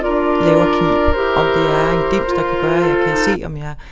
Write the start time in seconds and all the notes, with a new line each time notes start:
0.00 D4 F4 A#4 D5
1.12 E4 G4 C5
2.27 F4
2.81 A4
3.08 D#4